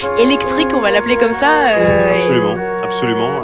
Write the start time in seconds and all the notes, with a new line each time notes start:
0.00 C#4 F4 G#4 C#5
0.44 C4
0.83 A#3 A#4
1.30 F#4
1.71 F3 G#4 B4
2.55 F#3 F#4 A#4